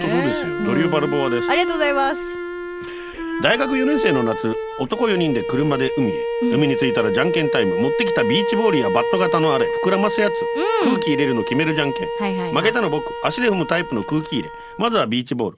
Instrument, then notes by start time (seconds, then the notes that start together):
violin
0.00 F4
3.16 E4
3.47 A4
4.90 A#4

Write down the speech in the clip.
本当そうですよ。ドリューバルボアです。ありがとうございます 大学4年生の夏男4人で車で海へ、海に着いたらじゃんけんタイム。持ってきたビーチボールやバット型のあれ膨らますやつ、空気入れるの決めるじゃんけ。ん、はいはい。負けたの僕。足で踏むタイプの空気入れ。まずはビーチボール。